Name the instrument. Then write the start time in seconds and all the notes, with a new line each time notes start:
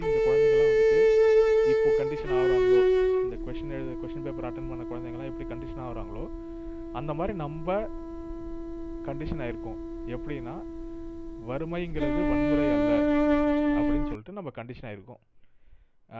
viola
0.02 A4
2.25 F#4
3.30 E4
11.99 D4